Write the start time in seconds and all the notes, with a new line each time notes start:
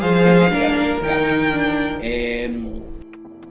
0.00 F3 G#4 C5 F5
0.50 A#3 D4 A#4
1.01 D#3 D#4 G5
1.51 D4